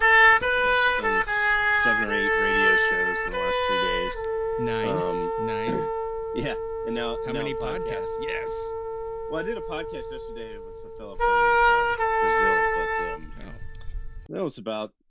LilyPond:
\new Staff \with { instrumentName = "oboe" } { \time 4/4 \tempo 4 = 145 a'4 b'4. a'8 gis'4~ | gis'4 a'2. | b'2 a'2~ | a'1~ |
a'1~ | a'1~ | a'2. ais'4~ | ais'4 a'2. | }